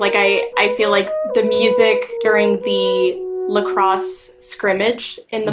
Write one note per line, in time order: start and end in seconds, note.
0.00 0.52 A#4
0.52 0.78 B4
0.78 1.04 C#5
1.04 1.29 D#5
1.29 2.06 B4
2.09 2.60 A#4
2.60 3.12 B4
3.13 4.17 F#4